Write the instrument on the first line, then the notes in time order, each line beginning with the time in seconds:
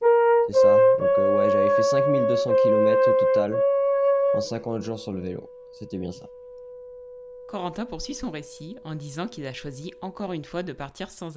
horn
0.01 A#4
0.53 C5
0.99 C#5
2.48 C5
3.50 C#5
4.46 B4